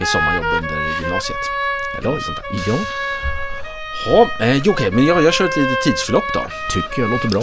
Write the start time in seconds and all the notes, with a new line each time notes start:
0.00 G#4
0.41 A#4
0.62 C#5
1.02 C5
1.22 C#5
2.02 D#5
2.42 C#5
3.63 D#5
4.67 C#5
4.76 C5
4.91 C#5
5.28 C5
6.06 C#5
6.49 D#5
6.89 C#5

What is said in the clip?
ett sommarjobb under gymnasiet. Eller Ja, något sånt där. ja, Ja, eh, okej, men jag, jag kör ett litet tidsförlopp då. tycker jag låter bra.